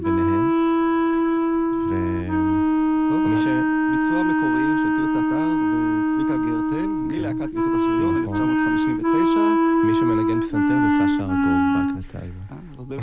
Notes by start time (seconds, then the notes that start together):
0.00 E4
2.24 D#4
7.52 E4
8.28 D#4
9.00 E4
10.49 D4
11.23 C#4